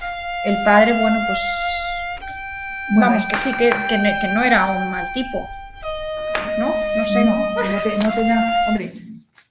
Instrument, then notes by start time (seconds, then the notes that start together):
violin
0.00 F5
2.20 G5
5.82 D#5
8.07 F5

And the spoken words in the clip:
el padre, bueno, pues Bueno, vamos, que sí, que, que no era un mal tipo, ¿no? No sé. No, no te, no te da. Hombre,